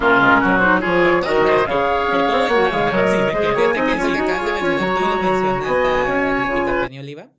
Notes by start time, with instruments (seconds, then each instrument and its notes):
0.00 bassoon A#3, clarinet C#4, oboe F4, flute A#4
0.20 bassoon G#3
0.40 bassoon F#3, oboe F#4
0.58 clarinet D#4, flute C5
0.80 bassoon F3, clarinet F4, oboe G#4, flute C#5
1.23 bassoon D#3, clarinet F#4, oboe A#4, flute D#5
1.46 oboe C5
1.66 bassoon C#3, clarinet G#4, oboe C#5, flute F5
2.07 bassoon C#4
2.31 bassoon C4
2.48 bassoon A#3, clarinet F#4, flute F#5
2.70 bassoon G#3, clarinet G#4, flute F5
2.90 bassoon F#3, clarinet A#4, flute D#5
3.33 bassoon G#3, clarinet G#4, oboe C5
3.53 bassoon A#3, oboe C#5, flute G#5
3.74 bassoon C4, clarinet D#4, oboe D#5
3.95 bassoon C#4, clarinet F4, oboe C#5
4.15 bassoon D#4, clarinet F#4
4.37 bassoon F4, clarinet G#4
4.58 bassoon C#4, clarinet F4
4.79 bassoon F#3, clarinet F#4, flute A#5
4.99 bassoon G#3
5.19 bassoon F#3
5.62 bassoon B3, oboe D#5, flute G#5
6.04 bassoon C#4, oboe C#5
6.46 bassoon C#3, clarinet F4
6.66 oboe B4